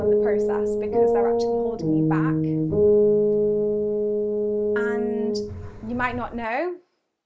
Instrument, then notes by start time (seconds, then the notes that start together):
tuba
0.00 G#3
0.92 A#3
1.79 D#3
2.71 G#3